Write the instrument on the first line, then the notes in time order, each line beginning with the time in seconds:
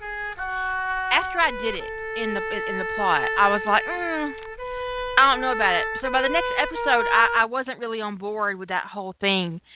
oboe
0.00 G#4
0.37 F#4
1.41 B4
1.78 A4
4.58 B4
5.31 A4
6.02 B4
6.73 A#4